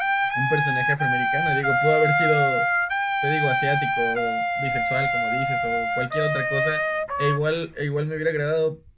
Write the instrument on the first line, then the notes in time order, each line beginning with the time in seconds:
trumpet
0.00 G5
0.30 G#5
0.98 G5
1.62 F5
2.89 G5
4.16 F5
6.10 D#5
7.08 C#5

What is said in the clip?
un personaje afroamericano. Y digo, pudo haber sido te digo, asiático, bisexual, como dices, o cualquier otra cosa, e igual, e igual me hubiera agradado,